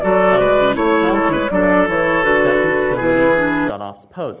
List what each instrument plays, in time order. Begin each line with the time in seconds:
0.00 bassoon F#3, clarinet F#4, oboe A4, flute D5
0.39 bassoon G#3, oboe B4
0.72 bassoon A3, clarinet E4, oboe C#5, flute C#5
1.11 bassoon G#3, oboe A4
1.31 oboe B4
1.50 bassoon F#3, clarinet D4, oboe A4, flute D5
1.87 bassoon E3, clarinet E4, flute C#5
2.22 bassoon D3, clarinet F#4, flute B4
2.96 bassoon E3, clarinet E4, oboe G#4
3.35 clarinet D4